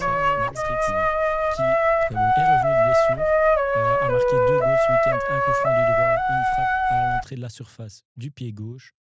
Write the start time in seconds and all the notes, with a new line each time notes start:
0.00 C#5
0.54 D#5
1.56 E5
2.14 F#5
2.62 E5
3.17 D#5
3.56 C#5
4.08 B4
4.60 E5
5.12 C#5
5.64 E5
6.16 F#5